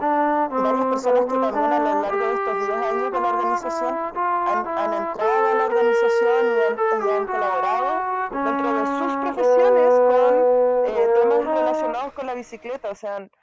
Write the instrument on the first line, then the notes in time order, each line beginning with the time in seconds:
trombone
0.00 D4
0.50 C4
1.02 B3
1.26 C4
1.54 D4
2.08 G4
3.12 F4
3.61 E4
4.14 F4
4.65 E4
5.20 A4
5.70 A#4
6.77 A4
7.00 G4
7.27 F#4
8.33 C#4
9.36 B3
10.92 A#3
11.45 D#4